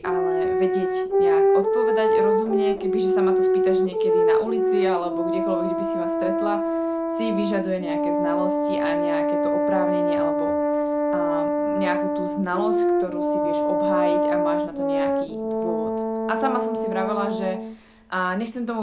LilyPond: \new Staff \with { instrumentName = "horn" } { \time 4/4 \tempo 4 = 108 fis'2 g'4 a'4~ | a'8 g'8 fis'2 a'4 | fis'4 e'2.~ | e'2 d'2~ |
d'1~ | d'2~ d'8 f'4 d'8~ | d'2~ d'8 cis'4 a8~ | a1 | }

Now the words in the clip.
ale vedieť nejak odpovedať rozumne, kebyže sa ma to spýtaš niekedy na ulici alebo kdekoľvek, kde by si ma stretla, si vyžaduje nejaké znalosti a nejaké to oprávnenie alebo a nejakú tú znalosť, ktorú si vieš obhájiť a máš na to nejaký dôvod. A sama som si vravela, že a nechcem tomu